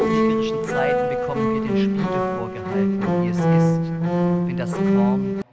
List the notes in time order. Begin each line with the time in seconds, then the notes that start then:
0.00 A3
0.70 B3
1.35 A3
1.67 G3
2.02 F#3
2.69 G3
3.05 F3
3.39 E3
4.04 F3
4.75 G3